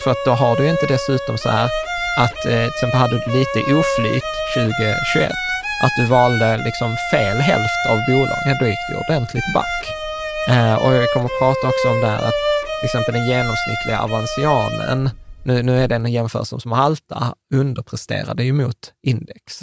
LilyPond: \new Staff \with { instrumentName = "violin" } { \time 4/4 \tempo 4 = 128 cis''2. dis''4 | f''4 dis''2 cis''4~ | cis''4 dis''4 f''4~ f''16 fis''8. | gis''4 fis''4 f''2~ |
f''1 | g''8 f''8 dis''2 d''4 | c''2 d''4 dis''4 | f''2 dis''2 | }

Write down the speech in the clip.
För att då har du inte dessutom så här att, eh, till exempel hade du lite oflyt 2021, att du valde liksom fel hälft av bolagen, ja, då gick du ordentligt back. Eh, och jag kommer att prata också om det här att till exempel den genomsnittliga avansianen, nu, nu är en jämförelse som haltar, underpresterade ju mot index.